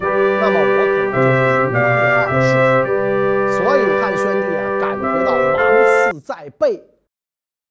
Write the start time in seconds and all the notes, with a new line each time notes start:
0.00 G3 G4 B4 D5
1.12 C3 C5 E5
1.70 B2 D5 F5
2.26 C3 C5 E5
2.84 G3 B4 D5
5.00 C4 C5 E5
5.26 B3
5.57 A3 A4 F5